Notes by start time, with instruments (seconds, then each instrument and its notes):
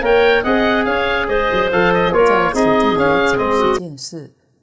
0.00 tuba A#3, trombone A#4, clarinet C#5, oboe G5
0.43 tuba C4, trombone G#4, clarinet D#5, oboe F#5
0.85 tuba C#4, clarinet C#5, oboe F5
1.28 tuba G#3, clarinet C5, oboe D#5
1.52 tuba F#3
1.72 tuba F3, trombone A4, oboe F5
1.93 oboe D#5
2.11 tuba A#3, trombone F4, clarinet A#4, oboe C#5
2.53 tuba C4, trombone D#4, clarinet G#4, oboe D#5
2.96 tuba C#4, trombone C#4, oboe F5
3.36 tuba G#3, trombone C4, oboe D#5
3.58 clarinet F#4